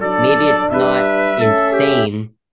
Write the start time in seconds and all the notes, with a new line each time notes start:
0.00 F#3 D4 A4 D5
0.69 G3 B4 E5
1.39 A3 C#4 A4
1.72 G4